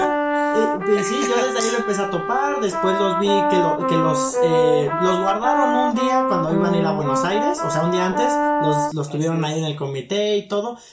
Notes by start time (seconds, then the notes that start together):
0.00 D4
0.80 G4
2.71 E4
3.25 D4
3.79 C4
4.32 B3
4.87 E4
5.42 D4
5.94 C4
6.50 G3
7.02 C4
7.32 D4
7.56 E4
8.13 D4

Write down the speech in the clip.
Ah, eh, pues sí, yo desde ahí lo empecé a topar, después los vi que, lo, que los, eh, los guardaron un día cuando iban a ir a Buenos Aires, o sea, un día antes, los, los tuvieron ahí en el comité y todo.